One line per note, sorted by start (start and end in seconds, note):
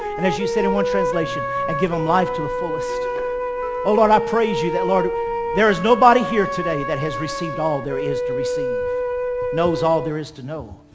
0.00 0.38 G#4
0.38 0.75 A#4
0.75 1.12 B4
1.12 1.87 C#5
1.89 4.11 B4
4.11 5.61 A#4
5.66 7.87 C#5
7.87 10.11 B4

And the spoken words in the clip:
And as you said in one translation, and give them life to the fullest. Oh, Lord, I praise you that, Lord, there is nobody here today that has received all there is to receive, knows all there is to know,